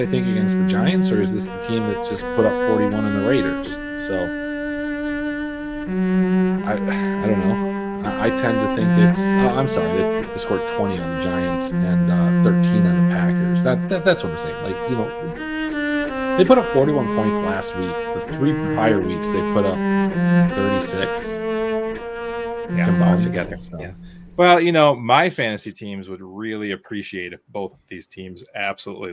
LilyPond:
\new Staff \with { instrumentName = "cello" } { \time 4/4 \tempo 4 = 82 fis2 ais4 b4 | cis'4 d'2. | fis4 g2 c'4 | f8 g8 a4 ais4 c'4 |
f2. ais4~ | ais4 dis'8 d'8 c'8 ais8 gis4 | ais4 dis4 gis4 g8 f8 | c'8 ais8 a4 ais4 f4 | }